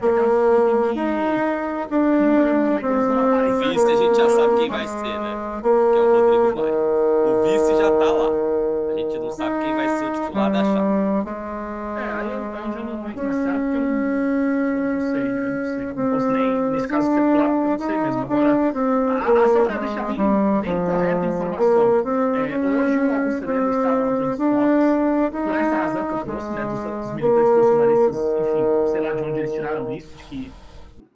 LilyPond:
\new Staff \with { instrumentName = "bassoon" } { \time 4/4 \tempo 4 = 64 ais4 dis'4 d'4 c'4 | ais4 gis4 ais4 dis4~ | dis2 dis'4 g4 | gis2 cis'2~ |
cis'4 c'4 d'4 dis'8 d'8 | c'8 ais8 gis8 g8 f4 ais8 c'8 | cis'4 c'4 d'4 dis'4 | gis4 ais4 dis2 | }